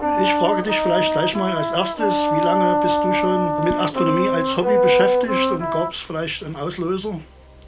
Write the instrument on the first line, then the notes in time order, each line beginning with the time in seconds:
trombone
0.00 D4
0.67 D#4
1.33 E4
1.97 D4
3.92 C4
4.62 B3
5.26 C4
5.59 E4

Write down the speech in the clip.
Ich frage dich vielleicht gleich mal als erstes, wie lange bist du schon mit Astronomie als Hobby beschäftigt und gab es vielleicht einen Auslöser?